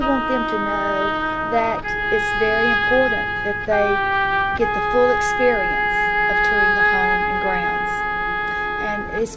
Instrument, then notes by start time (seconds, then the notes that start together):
oboe
0.00 D#4
1.82 G#4
3.70 G4
4.59 G#4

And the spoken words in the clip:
want them to know that it's very important that they get the full experience of touring the home and grounds. And it's